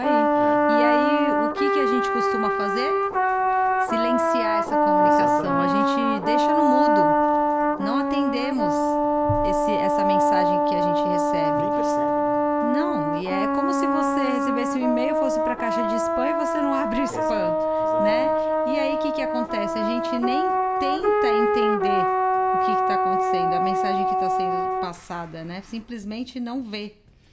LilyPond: \new Staff \with { instrumentName = "trombone" } { \time 4/4 \tempo 4 = 77 d'2 g'2 | fis'4 e'4 d'4 cis'4 | d'2 cis'4 d'4~ | d'1~ |
d'4 cis'2 dis'4 | e'2 dis'2~ | dis'4 e'4 fis'4 gis'4 | fis'1 | }